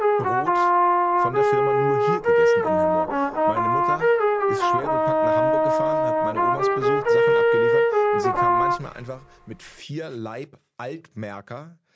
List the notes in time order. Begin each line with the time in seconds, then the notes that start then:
0.00 G#4
0.24 F#4
0.46 F4
1.33 G#4
2.24 A#4
2.64 D#4
3.10 C#4
3.35 D#4
3.55 F4
4.00 A#4
4.19 G#4
4.39 G4
4.60 F4
4.86 D#4
6.35 F4
6.59 G4
6.81 G#4
7.05 A#4
7.92 G#4
8.23 F#4
8.36 F4